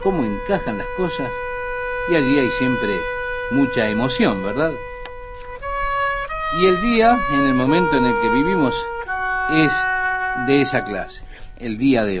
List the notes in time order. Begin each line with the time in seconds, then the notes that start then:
0.00 B4
5.61 C#5
6.28 D#5
7.00 C#5
7.66 A#4
9.05 F#4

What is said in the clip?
cómo encajan las cosas, y allí hay siempre mucha emoción, ¿verdad? Y el día, en el momento en el que vivimos, es de esa clase, el día de